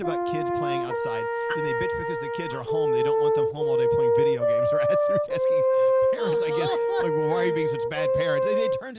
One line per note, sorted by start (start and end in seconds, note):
0.02 0.88 F4
0.88 2.65 A#4
2.65 3.53 A4
3.57 4.39 A#4
4.39 5.27 D5
5.29 6.17 C5
6.17 7.93 A#4
7.94 8.82 C5